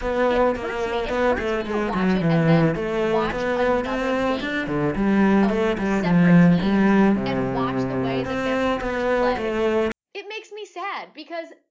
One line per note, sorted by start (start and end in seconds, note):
0.01 0.55 B3
0.55 1.09 A#3
1.09 1.36 B3
1.38 1.65 A3
1.65 1.93 G#3
1.94 2.20 F#3
2.20 2.75 E3
2.75 3.30 A3
3.31 3.84 B3
3.84 4.39 C4
4.40 4.67 D4
4.67 4.94 D3
4.95 5.49 G3
5.49 5.76 A3
5.78 6.03 G3
6.03 6.58 F3
6.61 7.15 G3
7.15 8.24 C3
8.24 8.79 C4
8.80 9.36 B3
9.36 9.91 A3